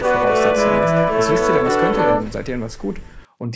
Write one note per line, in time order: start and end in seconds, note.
0.00 0.27 B3
0.00 0.56 F#4
0.00 1.12 B4
0.00 1.13 D5
0.27 0.55 A3
0.55 0.83 G#3
0.55 1.66 E4
0.83 1.08 E3
1.08 1.35 A3
1.08 1.68 C#5
1.14 2.25 A4
1.37 1.65 B3
1.66 1.93 D4
1.66 1.93 F#4
1.66 1.93 B4
1.93 2.21 B3
1.93 2.23 D4
1.93 2.06 C#5
2.06 2.20 D5